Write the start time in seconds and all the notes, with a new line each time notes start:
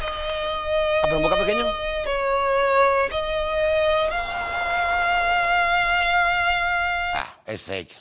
0.00 D#5
2.05 C#5
3.11 D#5
4.10 F5